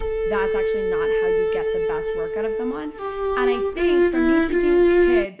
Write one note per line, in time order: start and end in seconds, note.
0.00 2.98 A4
2.98 3.73 G4
3.77 4.12 F4
4.12 4.50 E4
4.51 5.25 F4